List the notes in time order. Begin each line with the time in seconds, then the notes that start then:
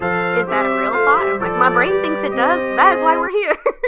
0.00 F3 A4 C5 F5
0.46 C4 G4 E5
0.92 A3 F4 F5
1.15 G3 G4 E5
1.40 F3 A4 D5
1.87 G3 G4 B4
2.30 C4 C5 D#5
2.84 G#4